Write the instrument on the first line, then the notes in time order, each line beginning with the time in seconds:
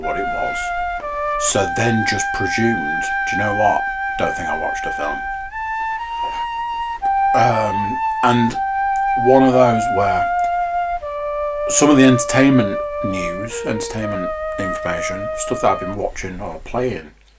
flute
0.02 F5
1.01 D5
1.53 G5
5.50 A5
5.98 A#5
7.01 G5
7.50 A5
8.53 G5
9.50 F5
11.00 D5
13.49 A#4
13.99 D#5